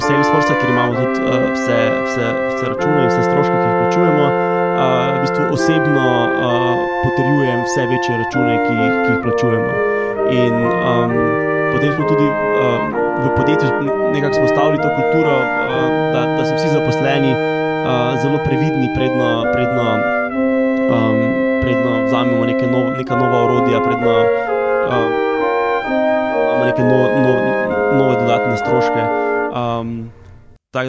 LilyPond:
<<
  \new Staff \with { instrumentName = "trumpet" } { \time 4/4 \tempo 4 = 65 d''4 e''2 f''4~ | f''2 g''4 a''4~ | a''4 f''4 d''4 dis''4 | d''4 c''4 ais'4 dis''4 |
f''4 g''2.~ | g''4 f''4 e''2~ | e''4 f''2 g''4~ | g''4 gis''4 f''2 | }
  \new Staff \with { instrumentName = "horn" } { \time 4/4 a'8 b'8 c''2.~ | c''1~ | c''4 ais'8 a'8 ais'2~ | ais'4 gis'4 f'4 g'4 |
ais'1~ | ais'8 c''8 d''4 c''2~ | c''4 gis'4 cis''8 c''8 ais'4 | dis''8 cis''8 c''2 ais'8 gis'8 | }
  \new Staff \with { instrumentName = "trombone" } { \time 4/4 f'4 g'2 a'4~ | a'2 g'4 f'4~ | f'2. dis'8 f'8 | g'4 dis'4 d'4 dis'4~ |
dis'8 d'8 dis'2. | g'1~ | g'4 f'4 ais'8 gis'8 g'8 f'8 | dis'2. d'4 | }
  \new Staff \with { instrumentName = "tuba" } { \time 4/4 d'4 c'2 f4~ | f2 e'4 f'4~ | f'4 d'8 c'8 ais8 gis8 g8 f8 | dis4 gis4 ais8 gis8 g8 dis8 |
ais4 dis2. | dis'4 b4 c'2~ | c'4 cis'8 c'8 ais4 dis'8 cis'8 | c'8 ais8 gis8 g8 gis4 ais4 | }
>>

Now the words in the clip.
Salesforce, kjer imamo tudi uh, vse, vse, vse račune in vse stroške, ki jih plačujemo, uh, v bistvu osebno uh, potrjujem vse večje račune, ki, ki jih plačujemo. In um, potem smo tudi um, v podjetju nekako spostavili to kulturo, uh, da, da so vsi zaposleni uh, zelo previdni, predno, predno, um, predno vzamemo nov, neka nova orodja, predno. Um, Predno imamo neke no, no, nove dodatne stroške. Um, tako